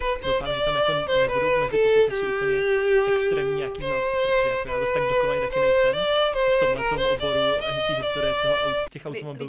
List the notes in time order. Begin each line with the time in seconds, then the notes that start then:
0.00 B4
0.22 C5
0.45 D5
1.07 C5
1.28 B4
1.71 A4
2.10 G4
3.80 C5
4.66 B4
5.51 C5
5.93 D5
6.33 C5
6.77 A#4
6.97 C5
7.19 D5
7.61 D#5
8.02 D5